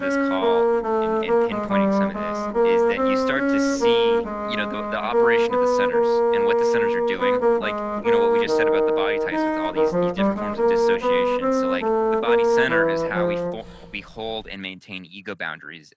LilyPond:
\new Staff \with { instrumentName = "bassoon" } { \time 4/4 \tempo 4 = 142 cis'4 ais4 a4 ais8 gis8 | g4 gis4 ais4 c'4 | cis'4 ais4 gis2 | ais4 b4 ais2~ |
ais4 b8 ais8 gis4 ais4 | dis2 dis'4 dis8 f8 | g8 gis8 ais4 b4 c'4 | a4 ais4 e4 f4 | }